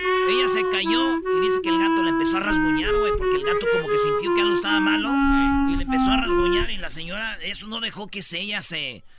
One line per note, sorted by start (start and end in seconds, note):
0.00 0.81 F#4
0.82 1.22 E4
1.22 1.62 F#4
1.62 2.42 E4
2.44 2.83 D#4
2.83 3.18 G#4
3.18 3.38 F#4
3.40 3.60 G#4
3.62 3.82 A#4
3.85 4.22 G#4
4.22 4.62 F4
4.64 5.01 D#4
5.01 5.82 C#4
5.85 6.24 C4
6.24 6.64 F4